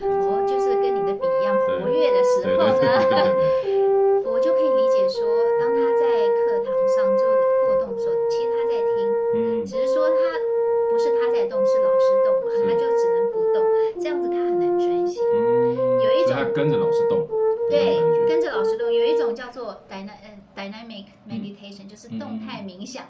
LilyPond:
\new Staff \with { instrumentName = "horn" } { \time 4/4 \tempo 4 = 99 g'2 c''4 b'4 | c''2 g'4 c''4~ | c''8 ais'2~ ais'8 c''4~ | c''4 ais'2. |
c''4 ais'2 c''4~ | c''8 ais'4. a'4 f'4~ | f'4 ais'4 c''4 ais'4~ | ais'8 a'8 ais'4. a'8 ais'4 | }